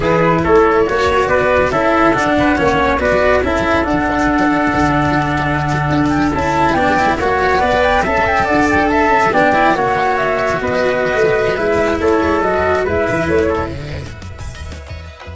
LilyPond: <<
  \new Staff \with { instrumentName = "flute" } { \time 4/4 \tempo 4 = 140 b'4 cis''2 d''4 | e''4 fis''2 d''4 | e''4 fis''2.~ | fis''2~ fis''16 g''8 a''4 g''16~ |
g''8. fis''4. g''8 a''8 g''8 fis''16~ | fis''16 g''8 a''4 g''4 fis''4 e''16~ | e''8. dis''2~ dis''16 e''4 | cis''4 dis''4 e''4 cis''4 | }
  \new Staff \with { instrumentName = "trumpet" } { \time 4/4 gis'4 a'4 cis''4 b'4 | a'4. b'8 cis''4 b'4 | a'1~ | a'2.~ a'8. d''16~ |
d''8. cis''4 d''4 e''4 d''16~ | d''8. e''4 d''4 cis''4~ cis''16~ | cis''8. b'2.~ b'16 | a'2 b'4. a'8 | }
  \new Staff \with { instrumentName = "cello" } { \time 4/4 e'2 fis'2 | e'4 d'4 cis'4 fis'4 | e'4 d'2.~ | d'2~ d'8. e'4 d'16~ |
d'16 e'8 fis'4 b'4 a'4~ a'16~ | a'4.~ a'16 d'8 e'8 fis'4~ fis'16~ | fis'2. e'4~ | e'4 fis'4 e'2 | }
  \new Staff \with { instrumentName = "tuba" } { \time 4/4 e4 a4 ais4 b4 | cis'4 d'4 ais4 b4 | cis'4 d'2 d4~ | d4.~ d16 d'4 cis'4 b16~ |
b8. ais4 b4 cis'4 d'16~ | d'4~ d'16 cis'8 b4 ais4~ ais16~ | ais8. b4~ b16 a4 gis4 | a8 gis8 fis4 gis8 e8 a4 | }
>>